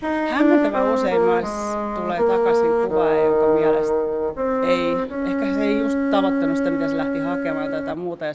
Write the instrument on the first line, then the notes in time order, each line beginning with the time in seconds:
bassoon
0.02 D#4
0.36 D4
0.73 C4
1.10 A#3
1.41 G#3
2.17 A#3
2.88 D#3
4.35 C4
5.08 C#4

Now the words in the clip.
hämmentävä usein myös tulee takaisin kuvaaja, jonka mielestä ei, ehkä se ei just tavoittanut sitä, mitä se lähti hakemaan tai jotain muuta, ja